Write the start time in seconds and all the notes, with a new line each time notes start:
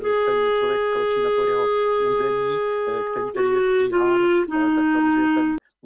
0.00 G#4
3.34 F#4
3.89 F4
4.47 D#4